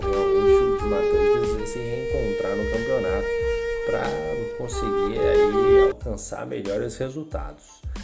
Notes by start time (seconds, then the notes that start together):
0.01 G4
0.79 G#4
1.58 A#4
4.72 G4
5.16 G#4
5.52 G4